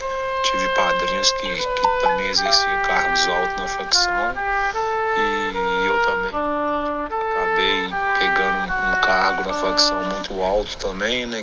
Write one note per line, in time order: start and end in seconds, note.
0.00 1.58 C5
1.58 2.36 B4
2.36 3.92 G4
3.92 4.32 F4
4.35 4.73 G4
4.73 5.52 A4
5.54 6.31 A#4
6.31 7.09 D4
7.09 7.88 A4
7.91 8.67 G4
8.67 9.46 F#4
9.48 10.27 D4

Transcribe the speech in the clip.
tive padrinhos que, que também exerciam cargos altos na facção e eu também acabei pegando um, um cargo na facção muito alto também, né?